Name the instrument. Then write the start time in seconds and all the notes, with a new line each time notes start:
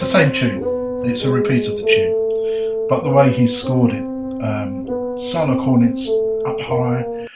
tuba
0.00 C4
0.61 B3
1.20 G#3
1.82 A3
3.02 B3
3.63 C4
4.87 B3
5.45 C4
6.05 A3
6.68 A#3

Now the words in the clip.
the same tune. It's a repeat of the tune, but the way he's scored it, um, solo cornets up high,